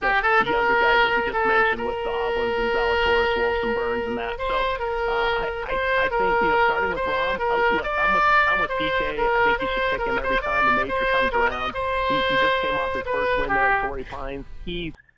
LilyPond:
\new Staff \with { instrumentName = "oboe" } { \time 4/4 \tempo 4 = 138 g'8 a'8 ais'2 a'4 | ais'1~ | ais'2 c''4 ais'4~ | ais'4 c''4 ais'2 |
c''4 ais'4 d''2 | c''4 ais'4 c''4 ais'8 c''8 | d''4 c''4 ais'8 dis''8 c''4~ | c''2 b'4 g'4 | }